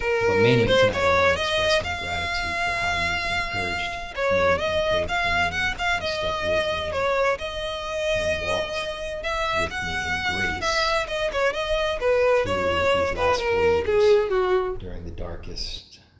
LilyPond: \new Staff \with { instrumentName = "violin" } { \time 4/4 \tempo 4 = 130 ais'4. c''8 cis''4 dis''4 | f''1~ | f''4 cis''4 dis''4 f''4 | fis''8 f''8 dis''2 cis''4 |
dis''1 | e''4 fis''2 e''4 | dis''8 cis''8 dis''4 b'4 cis''4~ | cis''8 b'8 ais'4 gis'4 fis'4 | }